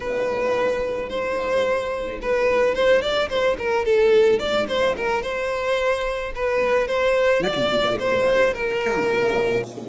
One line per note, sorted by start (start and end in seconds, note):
0.00 1.09 B4
1.09 2.19 C5
2.21 2.74 B4
2.74 3.01 C5
3.01 3.29 D5
3.29 3.57 C5
3.58 3.85 A#4
3.85 4.39 A4
4.39 4.66 D5
4.68 4.95 C5
4.96 5.22 A#4
5.22 6.32 C5
6.35 6.87 B4
6.87 7.42 C5
7.42 7.97 D5
7.99 8.53 C5
8.53 9.63 A#4